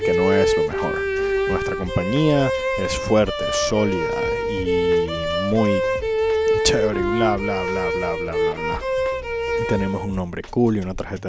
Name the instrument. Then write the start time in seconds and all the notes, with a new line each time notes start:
violin
0.00 A4
0.70 G4
1.86 C5
3.26 D5
3.73 A#4
4.65 A4
5.07 D5
5.55 C5
6.01 A4
6.92 F4
7.37 A#4
8.32 A4
8.56 A#4
8.80 C5
9.22 A#4